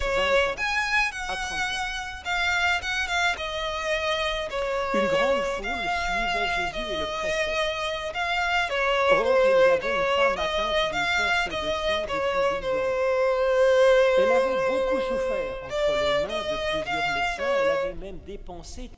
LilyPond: \new Staff \with { instrumentName = "violin" } { \time 4/4 \tempo 4 = 107 cis''4 gis''4 fis''2 | f''4 fis''8 f''8 dis''2 | cis''2 f''2 | dis''2~ dis''8 f''4 cis''8~ |
cis''8 c''4 cis''4 dis''4 f''8~ | f''8 dis''4 cis''4 c''4.~ | c''1 | d''4 dis''4 f''4 cis''4 | }